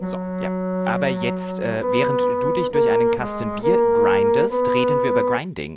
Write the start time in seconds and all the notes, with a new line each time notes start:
0.00 F#3
1.80 B3
2.72 A#3
3.18 G#3
3.61 A#3
4.49 B3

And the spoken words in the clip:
So. Ja. Aber jetzt, äh, während du dich durch einen Kasten Bier grindest, reden wir über Grinding,